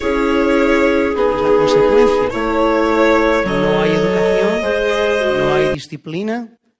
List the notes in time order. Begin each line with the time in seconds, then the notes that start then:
0.00 C#4 E4 G#4 C#5
1.15 B3 D#4 G#4
2.30 A3 E4 C#5
3.43 F#3 A4 D#5
4.62 G#3 G#4 C5
5.19 F#4